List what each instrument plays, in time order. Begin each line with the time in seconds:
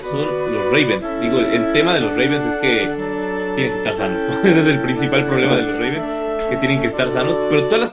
0.00 bassoon B3, viola F#4, violin B4, clarinet D5
0.99 bassoon C#4, viola E4, violin A4, clarinet E5
1.97 bassoon D4, viola D4, clarinet F#5
2.96 bassoon F#3, clarinet A5
3.95 bassoon C#4, viola E4, clarinet G5
4.93 bassoon D4, clarinet F#5
5.43 viola D4
5.92 bassoon A3, clarinet E5
6.45 viola C#4
6.90 bassoon D3, viola F#4, clarinet D5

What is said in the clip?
son los Ravens. Digo, el tema de los Ravens es que tienen que estar sanos, ¿no? Ese es el principal problema de los Ravens, que tienen que estar sanos. Pero todas las